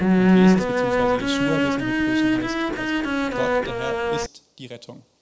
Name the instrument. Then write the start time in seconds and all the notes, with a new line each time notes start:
cello
0.00 F#3
0.58 B3
1.19 C#4
1.79 D#4
2.41 E4
2.76 D#4
3.04 C#4
3.31 B3
3.65 A#3